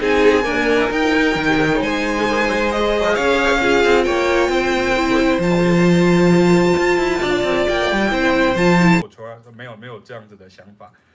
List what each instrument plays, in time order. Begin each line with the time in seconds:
0.00 cello C4, viola D#4, violin G#4 G#5
0.42 viola A#3, cello D4, violin A#4
0.90 viola D#4, cello D#4, violin G5
1.35 cello D#3
1.79 cello G#3, violin C5 G#5
2.70 viola G#4, violin D#5
3.14 cello C#4, violin C#5 F5
3.60 viola F4, violin G#4
3.84 cello C4
4.03 cello A#3, violin C#5 G5
4.48 cello C4, violin C5
4.96 viola E4
5.38 cello F3, viola F4, violin A5
6.78 cello F4
6.98 cello E4
7.20 cello D4, violin D5
7.43 cello C4
7.68 cello A#3, violin G5
7.91 cello G3
8.09 cello C4, viola E4, violin C5
8.55 cello F3, viola F4, violin A5
8.80 viola E4